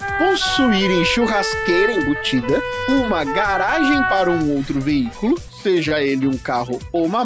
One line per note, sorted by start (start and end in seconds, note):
0.00 0.39 G4
0.39 0.80 F#4
0.80 1.19 B4
1.19 2.42 A4
2.42 3.24 B4
3.25 3.45 A4
3.45 3.65 G4
3.66 4.48 F#4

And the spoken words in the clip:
possuírem churrasqueira embutida, uma garagem para um outro veículo, seja ele um carro ou uma